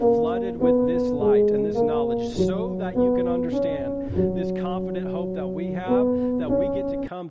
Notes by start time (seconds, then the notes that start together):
0.00 A#3
0.60 B3
1.19 G#3
1.74 A#3
2.37 F#3
2.95 B3
3.52 C#4
4.16 F#3
5.87 B3
6.48 C#4